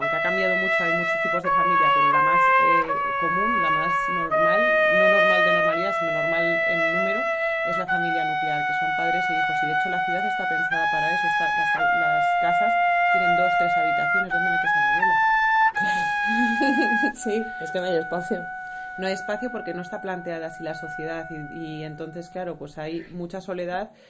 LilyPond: \new Staff \with { instrumentName = "trumpet" } { \time 4/4 \tempo 4 = 84 e''2 cis''4 c''4 | cis''2 dis''2 | e''2. fis''4~ | fis''2. gis''4~ |
gis''8 f''2.~ f''8 | fis''8 gis''8 a''4 gis''2 | fis''1~ | fis''1 | }